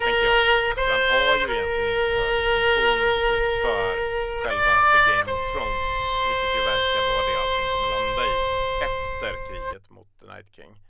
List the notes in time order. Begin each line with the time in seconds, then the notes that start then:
0.00 A#4
0.77 C5
1.48 A#4
4.49 D5
5.26 C5